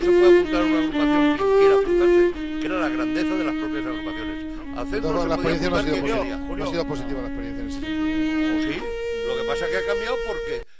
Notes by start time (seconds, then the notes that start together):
0.02 F4
0.44 D#4
0.92 D4
1.38 G4
1.86 F4
2.34 D#4
4.62 C#4
7.82 D#4
8.79 A#4